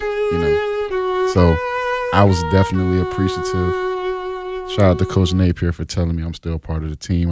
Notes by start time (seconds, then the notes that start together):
0.00 G#4
0.90 F#4
1.35 B4
2.28 A#4
2.73 F#4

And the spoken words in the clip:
you know. So I was definitely appreciative. Shout out to Coach Napier for telling me I'm still part of the team.